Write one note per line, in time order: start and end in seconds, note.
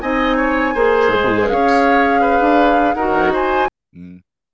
0.00 0.74 C4
0.00 0.75 D#4
0.00 0.36 D#5
0.00 1.48 G#5
0.36 0.73 C#5
0.74 1.11 A#3
0.74 2.97 G#4
0.74 1.48 C5
1.13 1.50 G#3
1.48 2.40 C#4
1.48 2.20 C#5
1.48 2.94 F5
2.20 2.94 B4
2.40 2.94 D4
2.94 3.68 D#4
2.94 3.68 F#4
2.94 3.32 A#4
2.94 3.31 F#5
3.32 3.68 C5
3.32 3.68 G#5